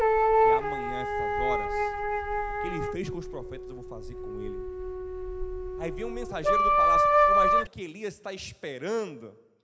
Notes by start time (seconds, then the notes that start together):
0.00 A4
0.59 G#4
2.95 F#4
6.44 D5